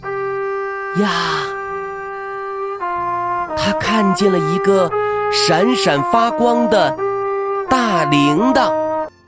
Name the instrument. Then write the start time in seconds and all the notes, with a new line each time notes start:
trombone
0.03 G4
2.79 F4
3.49 D#4
3.85 F4
4.19 G4
4.90 G#4
5.59 G4
5.95 F4
6.27 D#4
6.97 G4
7.67 F4
8.38 D#4